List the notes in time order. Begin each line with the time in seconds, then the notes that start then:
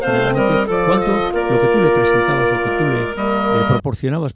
0.00 A3 C4 C5 F5
0.33 G3 A#4 D#5
0.65 F3 F4 A4 D5
1.00 D#5
1.32 A#3 A#4 D5
2.65 G#3
3.15 G3 A#3 D#5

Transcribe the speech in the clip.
generalmente cuando lo que tú le presentabas o que tú le, le proporcionabas